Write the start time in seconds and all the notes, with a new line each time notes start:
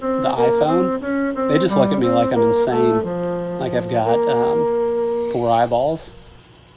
0.00 C4
0.36 A#3
0.66 C4
1.00 C#4
1.34 C4
1.69 G3
2.01 C4
2.34 A#3
2.70 A3
3.03 F3
4.04 A#3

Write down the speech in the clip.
the iPhone. They just look at me like I'm insane, like I've got um, four eyeballs.